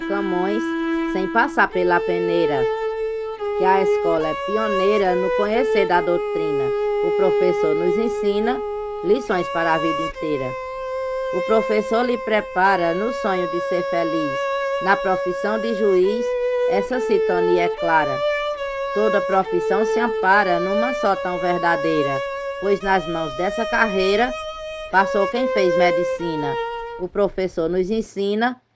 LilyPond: \new Staff \with { instrumentName = "violin" } { \time 4/4 \tempo 4 = 71 e'2 a'2 | gis'4 cis''4 b'8 a'8 gis'4~ | gis'2. cis''4 | c''2. cis''4~ |
cis''2. b'4 | a'4 d''4 cis''4 a'4 | d''4 cis''2 dis''4~ | dis''4. cis''8 c''4 ais'4 | }